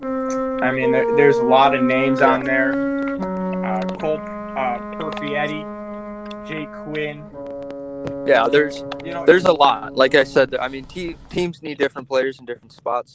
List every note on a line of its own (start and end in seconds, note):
0.00 0.79 C4
0.80 1.59 A#3
1.59 2.38 C4
2.39 3.18 C#4
3.18 3.97 F#3
3.97 7.31 G#3
7.31 10.47 C#3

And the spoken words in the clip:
I mean, there, there's a lot of names on there. Uh, Cole uh, Perfetti, Jake Quinn. Yeah, there's You know, there's a lot. Like I said, I mean, te- teams need different players in different spots.